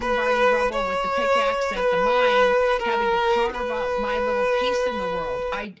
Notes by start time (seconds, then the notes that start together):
0.01 B4
0.72 C#5
1.76 B4
2.79 A#4
3.53 B4